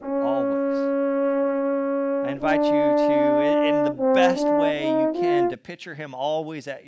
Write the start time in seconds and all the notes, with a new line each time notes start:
0.01 C#4
2.40 D4
3.96 C4
4.34 D4
4.74 D#4
5.13 F4